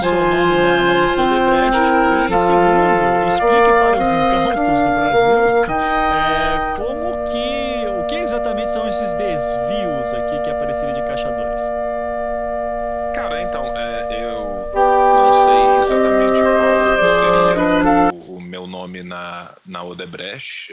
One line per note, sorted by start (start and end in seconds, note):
0.00 1.13 F3
0.00 1.71 F4
0.00 1.71 C5
0.00 1.15 G#5
1.15 2.28 C4
1.15 2.29 G5
1.73 2.29 E4
1.73 2.29 A#4
2.28 3.40 F3
2.28 3.42 F4
2.28 3.39 A4
2.28 5.67 F5
3.39 3.96 A#3
3.39 14.73 A#4
3.39 3.95 D5
3.96 4.53 C4
3.96 4.54 D#5
4.54 5.11 D4
4.54 5.67 F5
5.11 5.67 A#3
5.67 6.80 D#4
5.67 6.79 D#5
5.67 6.79 G5
6.79 14.72 A#3
6.79 16.41 D5
6.79 14.71 F5
14.72 15.85 B3
14.72 16.99 G4
14.72 15.87 G5
15.87 17.00 C4
15.87 16.96 D#5
16.44 17.57 C5
16.96 18.10 F3
16.96 17.55 G#4
16.96 17.53 D5
17.53 18.10 D4
17.53 17.84 B4
17.53 17.81 D#5
17.84 18.10 A4
17.84 18.10 F5